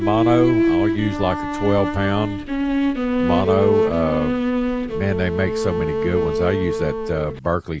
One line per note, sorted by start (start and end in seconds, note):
0.00 0.97 E4
0.97 2.45 D4
2.48 2.95 C#4
2.95 3.44 B3
3.44 3.91 A3
3.91 4.89 B3
4.89 7.35 A3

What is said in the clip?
mono, I'll use like a 12 pound mono. Uh, man, they make so many good ones. I use that uh, Berkley